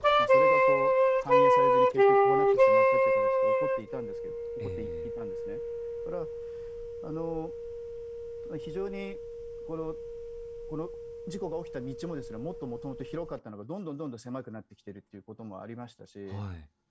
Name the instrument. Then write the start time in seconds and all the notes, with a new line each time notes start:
saxophone
0.02 D5
0.28 C5
1.28 B4
1.94 G4
2.56 C5
3.82 A#4